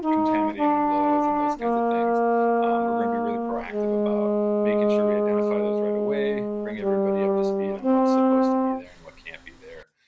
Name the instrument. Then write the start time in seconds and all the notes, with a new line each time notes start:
saxophone
0.00 D#4
0.54 D4
1.56 A#3
3.65 G#3
6.74 G3
7.80 C4